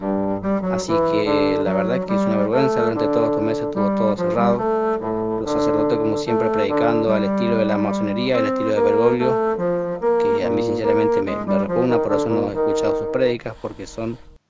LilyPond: \new Staff \with { instrumentName = "bassoon" } { \time 4/4 \tempo 4 = 144 g,4 g8 fis8 e4 d4 | fis4 g4 a4 d4~ | d4 g4 f8 g8 a4 | a,4 d2 a4 |
d4 g2. | c'4 ais4 a4 f4 | ais4 ais,4 ais4 gis8 g8 | f8 dis8 d8 ais,8 dis2 | }